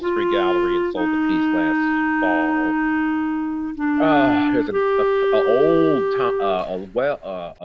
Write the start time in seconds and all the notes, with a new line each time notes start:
0.00 F4
0.93 D#4
3.75 D4
4.70 G4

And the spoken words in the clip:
Street Gallery and sold the piece last fall. Uh, there's a, a, a old time, uh, a well, uh,